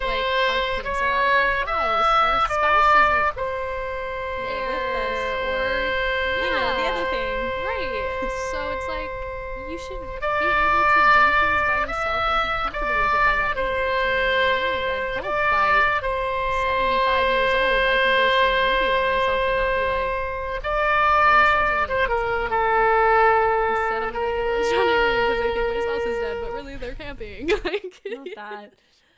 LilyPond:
\new Staff \with { instrumentName = "oboe" } { \time 4/4 \tempo 4 = 72 c''4 cis''4 e''4 d''4 | c''1~ | c''1~ | c''16 d''2 e''4 d''8.~ |
d''16 c''2 d''4 c''8.~ | c''1~ | c''8. d''4. c''16 ais'8 a'4~ | a'4 ais'2. | }